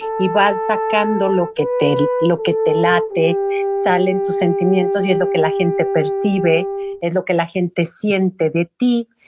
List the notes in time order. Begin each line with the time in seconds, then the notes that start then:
0.00 A4
1.57 B4
2.36 A4
3.10 G4